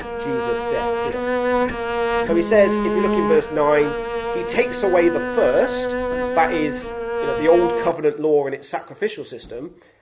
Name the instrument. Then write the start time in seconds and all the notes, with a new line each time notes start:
cello
0.00 A#3
1.12 B3
1.69 A#3
2.28 G#3
3.40 A#3
4.55 B3
6.81 A#3